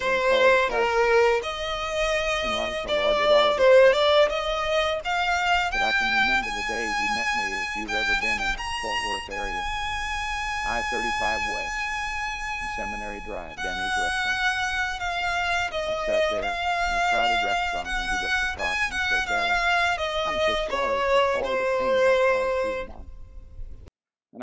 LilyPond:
\new Staff \with { instrumentName = "violin" } { \time 4/4 \tempo 4 = 84 c''4 ais'4 dis''2 | d''4 c''8 d''8 dis''4 f''4 | g''4 gis''2 g''8 gis''16 g''16 | ais''4 gis''2.~ |
gis''2. fis''4~ | fis''4 f''4 dis''4 f''4~ | f''4 fis''4 gis''8 fis''8 f''4 | dis''4 cis''4 c''2 | }